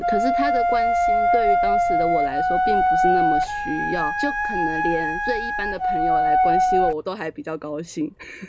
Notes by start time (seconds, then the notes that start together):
0.00 F5
2.29 F#5
3.46 G#5
5.76 F#5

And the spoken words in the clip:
可是他的关心对于当时的我来说，并不是那么需要，就可能连最一般的朋友来关心我，我都还比较高兴。